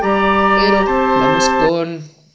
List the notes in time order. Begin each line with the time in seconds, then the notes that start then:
0.00 G3 G4 D5 A#5
0.85 C4 C5 A5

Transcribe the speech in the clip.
Pero vamos con